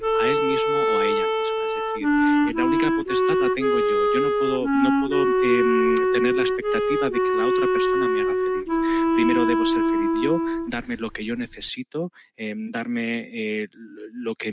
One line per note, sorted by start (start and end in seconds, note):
0.00 2.00 A4
2.00 2.51 D4
2.52 3.03 E4
3.05 3.56 F#4
3.58 4.60 G#4
4.60 5.07 C#4
5.07 6.60 F#4
6.60 7.10 G#4
7.10 8.62 F#4
8.66 10.69 E4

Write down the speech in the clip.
a él mismo o a ella misma. Es decir, eh, la única potestad la tengo yo. Yo no puedo, no puedo em, tener la expectativa de que la otra persona me haga feliz. Primero debo ser feliz yo, darme lo que yo necesito, em, darme eh, lo que